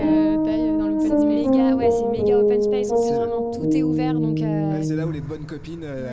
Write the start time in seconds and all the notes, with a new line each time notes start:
0.00 D#4
1.09 D4
1.43 C4
1.81 A#3
2.17 G#3
2.89 A#3
3.59 D#3